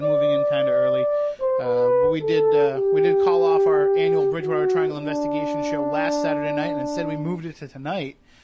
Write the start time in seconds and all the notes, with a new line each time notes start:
0.00 D5
1.39 C5
1.63 B4
2.20 A4
2.72 G4
4.38 F#4
4.95 D4